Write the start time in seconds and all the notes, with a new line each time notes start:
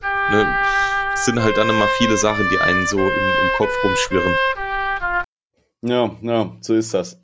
0.02 G4
1.37 C5
2.25 D5
2.96 C5
3.61 B4
4.10 C5
4.55 G4
5.00 F4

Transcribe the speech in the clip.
ne, sind halt dann immer viele Sachen, die einen so im, im Kopf rumschwirren. Ja, ja, so ist das.